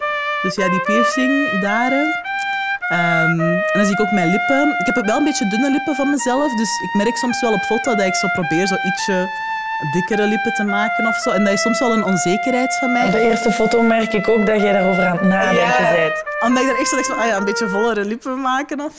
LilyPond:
\new Staff \with { instrumentName = "trumpet" } { \time 4/4 \tempo 4 = 107 d''4 c''8 d''8 dis''4 f''4 | g''4 f''4 dis''4 f''4~ | f''4 g''2 ais''4~ | ais''4 g''4 f''4 g''4 |
a''2 g''4 f''4 | e''4. f''2~ f''8~ | f''4 e''4 f''4 d''4 | dis''4 d''8 c''4. ais'4 | }